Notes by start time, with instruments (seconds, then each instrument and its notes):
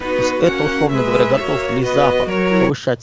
0.00 cello B3, viola D#4, violin F#4 B4
0.44 cello A#3, viola C#4, violin F#5
0.88 cello G#3, viola G#4, violin B4 E5
1.37 cello A#3, viola F#4, violin C#5
1.82 cello B3, violin B4 D#5
2.26 cello F#3, violin A#4 C#5
2.50 viola E4